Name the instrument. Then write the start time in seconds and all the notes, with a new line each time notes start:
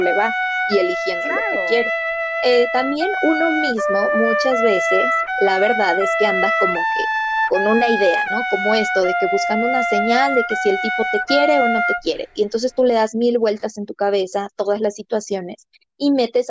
trumpet
0.00 F#5
0.71 E5
2.99 F#5
3.77 D5
4.50 E5
5.26 F#5
6.00 E5
6.74 A5
7.53 G#5
8.26 F#5
9.03 F5
10.49 F#5
11.27 F5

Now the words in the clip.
le va, y eligiendo lo que quiere. Eh, también uno mismo muchas veces, la verdad es que anda como que con una idea, ¿no? Como esto de que buscando una señal de que si el tipo te quiere o no te quiere. Y entonces tú le das mil vueltas en tu cabeza todas las situaciones y metes